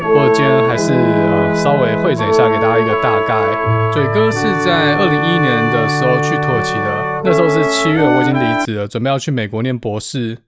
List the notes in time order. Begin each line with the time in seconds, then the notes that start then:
0.00 A3 E4 C#5
0.72 E3 G#3 B4
2.16 A3 C#5
2.89 E4 A4
3.64 A2
3.96 D5
4.33 D3 F#4
6.52 F#3
7.21 A3 C#4 E5
7.95 D4 F#5
8.31 E4 G5